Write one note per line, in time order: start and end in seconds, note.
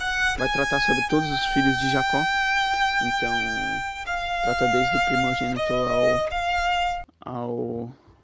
0.00 0.37 F#5
0.38 1.09 G#5
1.09 4.05 G5
4.06 5.54 F5
5.56 6.30 D#5
6.31 7.04 F5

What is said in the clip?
vai tratar sobre todos os filhos de Jacó. Então, trata desde o primogênito ao ao,